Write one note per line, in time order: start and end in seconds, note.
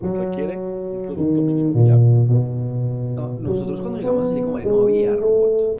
0.02 1.16 F#3
1.16 1.74 D#3
1.74 2.28 A#2
2.28 3.44 B2
3.46 4.03 F#3
4.03 4.60 B3
4.63 5.19 G#3
5.19 5.77 A3